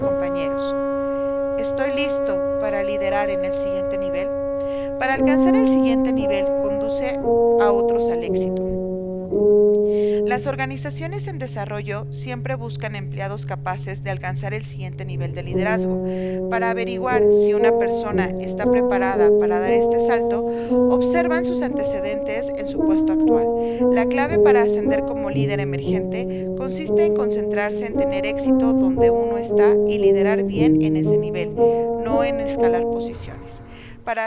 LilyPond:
\new Staff \with { instrumentName = "tuba" } { \time 4/4 \tempo 4 = 58 cis'1~ | cis'4 c'4 cis'4 ais4 | fis4 gis4 cis2~ | cis2. fis4~ |
fis8 gis8 ais8 fis8 b8 gis8 ais4 | b4 cis'4 dis'8 ais8 b8 gis8 | cis'8 cis8 fis4 gis4 cis'8 c'8 | ais8 gis8 g8 dis8 gis8 ais8 cis'8 ais8 | }